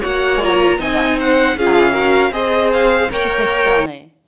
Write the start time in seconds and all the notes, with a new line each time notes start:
0.00 A#3 F#4 C#5 F#5
0.42 F4 A#5
0.78 C4 D#4 D#5 G#5
1.17 C5 F#5
1.55 C#4 F4 G#4 F5
1.92 F#4 A#4
2.30 C4 G#4 C5 D#5
2.72 F5
3.10 A#3 A#4 C#5 G5